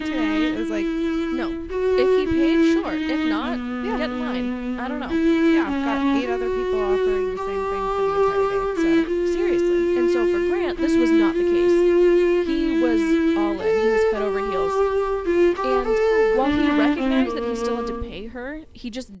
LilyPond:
\new Staff \with { instrumentName = "viola" } { \time 4/4 \tempo 4 = 106 dis'4 e'2 fis'4 | e'4 dis'4 b2~ | b4 e'4 cis'4 fis'4~ | fis'4 g'2~ g'8 e'8 |
f'2. e'4 | f'2 e'2 | a'4 g'2 f'8 g'8 | a'4 d'4 c'8 ais4. | }